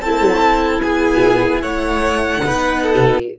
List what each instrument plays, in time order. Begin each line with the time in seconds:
0.00 cello C4, viola E4, violin A4 A5
0.81 cello B3, violin G#4 G#5
1.61 cello A3, violin C#5 F#5
2.43 cello B3, viola D#4, violin B4
2.82 violin A4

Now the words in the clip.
Cuba eh, pues eh,